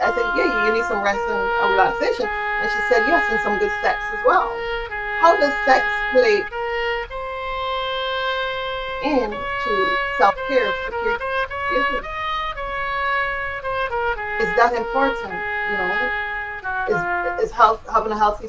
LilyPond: \new Staff \with { instrumentName = "oboe" } { \time 4/4 \tempo 4 = 110 f'2 ais'2 | gis'1 | ais'4 gis'2. | ais'4 c''2.~ |
c''4 cis''2 c''4 | ais'8 c''8 cis''4 dis''4 cis''4~ | cis''4 c''8 ais'8 gis'4 ais'4 | gis'2~ gis'8 fis'8 f'4 | }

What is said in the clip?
I said, yeah, you need some rest and relaxation. And she said, yes, and some good sex as well. How does sex play into self-care for caregivers. Is that important? You know, is is health having a healthy